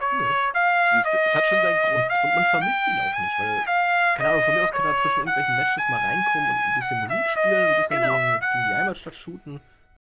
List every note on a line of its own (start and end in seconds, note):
0.00 0.53 C#5
0.54 1.04 F5
1.04 2.09 D#5
2.09 2.61 F5
2.61 3.13 G5
3.13 3.66 G#5
3.66 4.19 F5
4.19 4.72 D#5
4.72 5.25 C#5
5.26 5.77 F#5
5.77 6.81 G#5
6.81 7.07 F#5
7.09 7.35 E5
7.35 7.88 D#5
7.90 8.41 E5
8.41 8.93 F#5